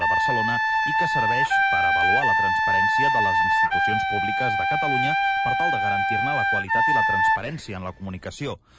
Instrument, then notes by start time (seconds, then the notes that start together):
trumpet
0.00 A5
1.49 G5
2.21 A5
3.70 G5
6.67 A5